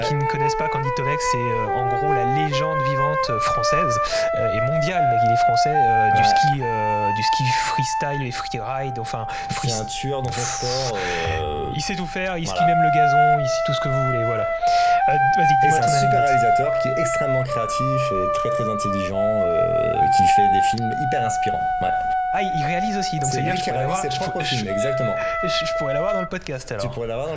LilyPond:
\new Staff \with { instrumentName = "flute" } { \time 4/4 \tempo 4 = 73 a'4 b'4 g'4 c''4 | d''4 e''4 f''4 g''4 | a''2 g''2~ | g''2.~ g''16 f''8.~ |
f''16 e''4. f''8 g''4 f''8.~ | f''16 e''4 d''2 e''8.~ | e''16 g''4 fis''2~ fis''8.~ | fis''2 e''2 | }